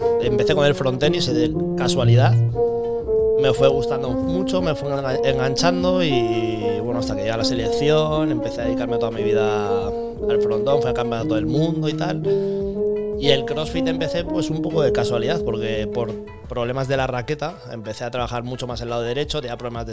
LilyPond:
\new Staff \with { instrumentName = "tuba" } { \time 4/4 \tempo 4 = 118 ais8 gis8 fis4 f8 dis8 f4 | ais,4 ais4 a4 ais4 | c'4 cis'4 ais4 c'4 | f'4 ais8 c'8 cis'8 c'8 ais4 |
dis'8 cis'8 c'8 ais8 gis4 ais4 | gis4 ais4 dis2 | g4 gis4 ais4 c'8 cis'8 | dis'8 dis8 gis2. | }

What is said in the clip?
empecé con el frontenis de casualidad. Me fue gustando mucho, me fue engan- enganchando y bueno, hasta que llegué a la selección, empecé a dedicarme toda mi vida al frontón, fui a campeonato del mundo y tal. Y el CrossFit empecé pues un poco de casualidad, porque por problemas de la raqueta empecé a trabajar mucho más el lado derecho, tenía problemas de